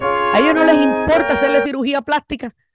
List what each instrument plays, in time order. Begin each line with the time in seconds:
0.00 tuba C#4, trombone F4, horn G#4, trumpet C#5
0.54 tuba C4, trombone D#4, trumpet G#5
1.10 tuba A#3, trombone A#4, horn C#5, trumpet G5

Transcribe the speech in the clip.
A ellos no les importa hacerle cirugía plástica